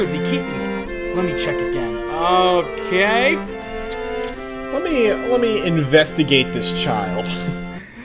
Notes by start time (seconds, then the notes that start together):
0.00 F3 C4 A4 F5
0.43 G3 A#4
0.84 A3 F4 C5
1.73 A#3 A#4 D5
2.58 A3 G4 E5
3.04 G3
3.44 C4 A4
3.51 A3 F5
3.90 B3
4.33 C4 G4 E5
5.19 C3
6.05 F3 A4 F5